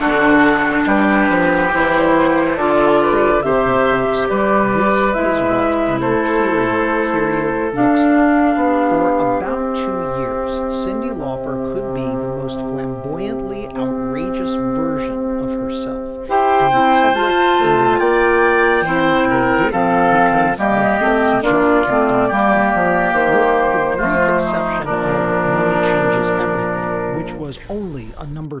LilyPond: <<
  \new Staff \with { instrumentName = "flute" } { \time 4/4 \tempo 4 = 70 a'4 b'4 c''4 d''4 | e''4 d''4 e''4 c''4~ | c''4 f''2 e''4~ | e''1~ |
e''2. g''4 | a''4 g''2 f''4 | dis''4 d''2 c''4~ | c''4 ais'2. | }
  \new Staff \with { instrumentName = "oboe" } { \time 4/4 fis'4 g'2 a'8 b'8 | c''4 b'2 a'4~ | a'2 g'2~ | g'1~ |
g'2. c''4~ | c''4 d''4 c''8 ais'8 a'4 | g'4 f'4 g'2 | f'8 dis'8 d'2. | }
  \new Staff \with { instrumentName = "clarinet" } { \time 4/4 d'2 e'4 f'4 | g'2 e'2~ | e'4 d'2 c'4~ | c'1~ |
c'2. g'8 e'8 | f'2 e'4 c'4 | ais8 c'8 d'8 c'8 ais2 | a4 f2. | }
  \new Staff \with { instrumentName = "bassoon" } { \time 4/4 d4 g8 f8 e4 d4 | c4 g4 gis4 a4~ | a4 d'4 b4 c'4~ | c'4 c2. |
c'2. e'8 c'8 | f'8 a8 ais4 c'4 f4 | g8 a8 ais8 a8 g8 f8 dis4 | f4 ais,2. | }
>>